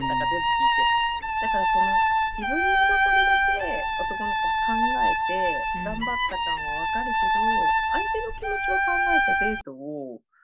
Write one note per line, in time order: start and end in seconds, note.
0.00 1.20 A#5
1.22 2.42 A5
2.42 3.59 G5
3.59 5.99 A5
6.00 6.30 B5
6.31 6.57 A#5
6.57 8.37 A5
8.42 9.61 G5